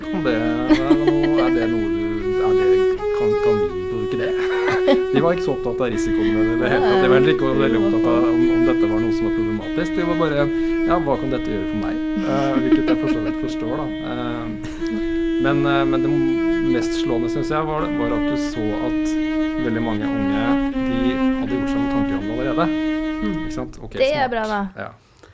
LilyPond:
\new Staff \with { instrumentName = "viola" } { \time 4/4 \tempo 4 = 81 dis'4 e'2 fis'4 | gis'4 fis'2. | e'4 fis'4 e'2~ | e'4 dis'4 e'4 dis'4~ |
dis'1 | e'1 | d'4 dis'2 cis'4 | c'4 cis'4 dis'2 | }